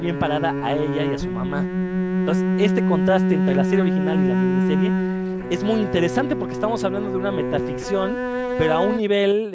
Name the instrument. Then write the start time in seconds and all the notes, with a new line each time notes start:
cello
0.00 C#3
1.19 F#3
5.41 B2
7.83 B3